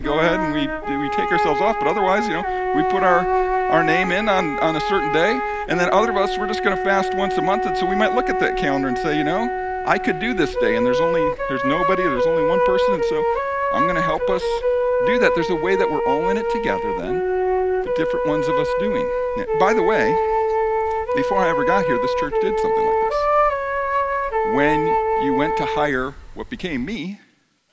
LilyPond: \new Staff \with { instrumentName = "flute" } { \time 4/4 \tempo 4 = 74 dis'4 gis'2 fis'4~ | fis'4 gis'2 fis'4~ | fis'1~ | fis'4 b'4 cis''4 b'4 |
ais'8 cis''4 b'16 ais'16 b'4 ais'4~ | ais'4 fis'4 b'2 | a'2 b'4. a'8~ | a'8 d''8 cis''4 a'2 | }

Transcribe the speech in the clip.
go ahead and we, we take ourselves off. But otherwise, you know, we put our, our name in on, on a certain day. And then other of us, we're just going to fast once a month. And so we might look at that calendar and say, you know, I could do this day. And there's only, there's nobody, there's only one person. And so I'm going to help us do that. There's a way that we're all in it together then, but different ones of us doing. By the way, before I ever got here, this church did something like this. When you went to hire what became me,